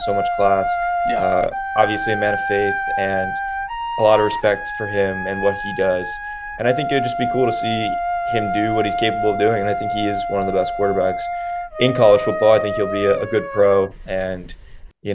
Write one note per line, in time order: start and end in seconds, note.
0.00 1.46 F5
1.50 3.68 G5
3.68 4.41 A#5
4.41 6.60 G#5
6.61 11.70 F5
11.70 13.17 D#5
13.17 13.90 C#5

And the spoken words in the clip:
so much class. Yeah. Uh, obviously a man of faith and a lot of respect for him and what he does. And I think it'd just be cool to see him do what he's capable of doing. And I think he is one of the best quarterbacks in college football. I think he'll be a, a good pro. And, you